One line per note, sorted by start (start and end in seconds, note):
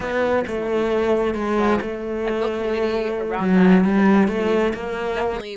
0.00 0.44 B3
0.47 1.34 A3
1.34 1.79 G#3
1.81 3.39 A3
3.39 3.84 F#3
3.84 4.28 G3
4.28 4.73 A3
4.73 5.41 A#3